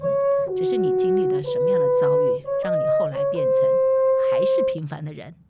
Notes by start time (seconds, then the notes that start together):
0.00 C#5
0.47 F#4
1.44 B4
2.44 C#5
2.62 D#5
3.12 C#5
3.34 C5